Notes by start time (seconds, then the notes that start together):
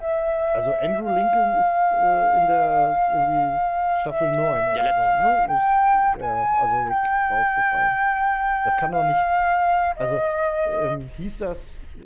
0.00 E5
1.00 F5
4.09 E5
4.77 F5
5.47 G5
6.21 G#5
6.88 G5
8.91 F5
9.96 D#5